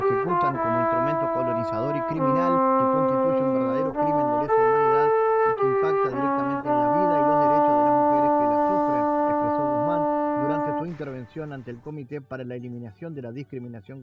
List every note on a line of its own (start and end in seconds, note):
0.00 0.27 G4
0.28 0.54 F4
0.54 2.16 E4
2.16 3.93 C4
3.93 4.48 D4
4.48 5.56 A4
5.56 6.11 G4
6.12 6.64 C#4
6.64 10.87 D4